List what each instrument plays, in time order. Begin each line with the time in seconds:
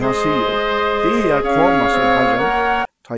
0.00 bassoon G#3, clarinet G#4, oboe C5, flute D#5
1.42 bassoon C#4, oboe C#5, flute F5
1.91 bassoon C4
2.37 bassoon A#3, clarinet A#4, flute F#5